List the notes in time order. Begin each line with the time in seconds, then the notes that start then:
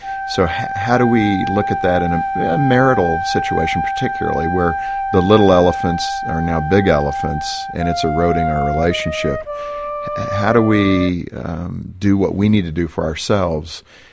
0.00 G5
7.77 F5
8.88 D#5
9.45 D5